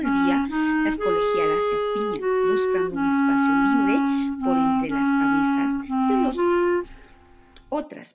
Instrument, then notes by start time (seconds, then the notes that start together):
clarinet
0.00 C#4
0.47 D#4
0.97 G#4
2.18 F#4
2.91 C#4
4.37 C4
4.86 C#4
5.86 C4
6.34 F4